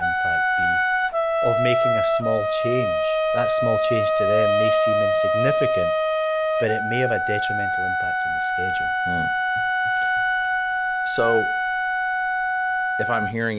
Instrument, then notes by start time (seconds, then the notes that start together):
clarinet
0.00 F#5
1.11 E5
2.21 D#5
6.66 F#5